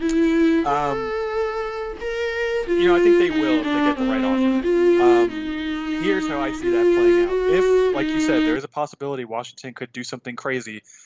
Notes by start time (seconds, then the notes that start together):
0.00 E4
0.65 A4
2.00 A#4
2.66 F4
3.28 D#4
3.63 D4
3.95 C4
4.63 F4
5.29 D#4
6.62 F4
7.27 F#4
7.94 D#4